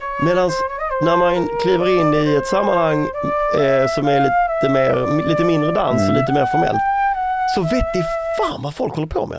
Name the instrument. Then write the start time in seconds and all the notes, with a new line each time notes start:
flute
0.00 C#5
0.47 C5
0.68 C#5
0.78 D#5
0.90 C5
1.34 A#4
1.79 D5
2.24 C5
3.13 D5
3.57 E5
4.03 F5
4.48 E5
4.92 D5
5.82 E5
6.27 F#5
6.72 G5
7.14 F#5
7.61 E5